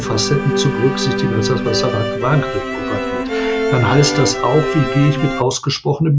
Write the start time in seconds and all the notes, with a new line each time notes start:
0.00 G3 B3 G4
1.64 D5
2.17 C4 E5
2.75 B3
3.26 A3 A4 F5
3.81 B3 D4 G4
4.32 C4 E5
5.18 F5